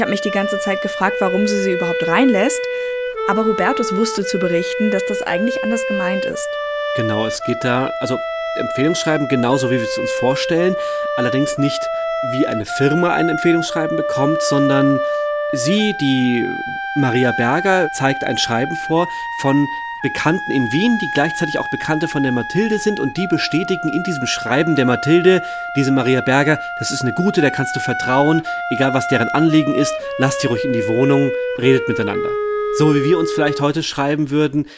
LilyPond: \new Staff \with { instrumentName = "clarinet" } { \time 4/4 \tempo 4 = 57 d''4 b'2 a'4 | b'4 c''4 d''4 e''4~ | e''4 c''4 d''4 e''4 | f''4 d''2 g''4~ |
g''2 ais''4 gis''4~ | gis''2 f''2~ | f''2 fis''4 f''4 | dis''8 cis''8 b'4 ais'8 gis'4. | }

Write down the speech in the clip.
habe mich die ganze Zeit gefragt, warum sie sie überhaupt reinlässt. Aber Hubertus wusste zu berichten, dass das eigentlich anders gemeint ist. Genau, es geht da, also Empfehlungsschreiben genauso, wie wir es uns vorstellen, allerdings nicht wie eine Firma ein Empfehlungsschreiben bekommt, sondern Sie, die Maria Berger, zeigt ein Schreiben vor von Bekannten in Wien, die gleichzeitig auch Bekannte von der Mathilde sind und die bestätigen in diesem Schreiben der Mathilde, diese Maria Berger, das ist eine gute, der kannst du vertrauen, egal was deren Anliegen ist, lass die ruhig in die Wohnung, redet miteinander. So wie wir uns vielleicht heute schreiben würden,